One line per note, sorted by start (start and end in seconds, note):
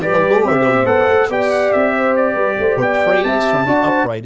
0.00 0.43 G3
0.00 0.85 G4
0.00 0.43 B4
0.00 0.44 D5
0.43 0.86 C4
0.43 1.29 C5
0.43 0.86 E5
0.85 1.07 B3
0.85 1.28 A4
0.85 1.28 F#5
1.08 1.28 A3
1.28 1.71 B3
1.28 3.65 G4
1.28 1.94 D5
1.28 1.50 G5
1.50 1.72 F#5
1.72 2.35 C4
1.72 2.15 E5
1.94 2.33 C5
2.15 2.80 D5
2.33 2.56 G3
2.33 2.54 B4
2.58 2.77 A3
2.58 2.81 C5
2.77 3.20 B3
2.77 3.25 D5
2.77 3.23 G5
3.23 3.64 C4
3.23 3.67 E5
3.23 4.07 A5
3.64 4.07 D4
3.64 4.07 F#4
3.64 3.86 D5
3.86 4.07 C5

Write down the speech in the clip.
in the Lord, O you righteous. For praise from the upright